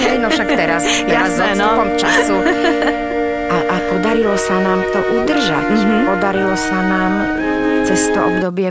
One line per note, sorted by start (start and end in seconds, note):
0.00 4.22 A#3
0.00 4.20 D4
0.00 7.39 A#4
0.00 4.22 F5
4.20 5.27 D#4
4.20 5.25 F#4
4.20 5.29 D#5
5.27 6.32 D4
5.27 6.33 F4
5.27 6.33 F5
6.33 8.42 D#4
6.33 7.37 D#4
6.33 7.38 F#5
7.37 8.42 C4
7.37 8.42 G#4
7.37 8.42 G#5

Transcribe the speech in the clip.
hej, no však teraz, teraz Jasné, s no. odstupom no. času. A, a podarilo sa nám to udržať. Mm-hmm. Podarilo sa nám cez to obdobie